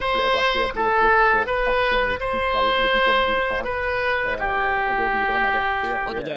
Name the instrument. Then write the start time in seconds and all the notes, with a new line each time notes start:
oboe
0.00 C5
0.75 A4
1.46 B4
2.20 C5
3.64 B4
4.39 G4